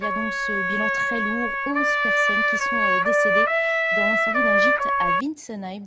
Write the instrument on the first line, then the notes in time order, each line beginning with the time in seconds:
trumpet
0.01 C#5
1.74 D5
2.60 C#5
3.04 D5
3.47 E5
4.34 D5
4.78 C#5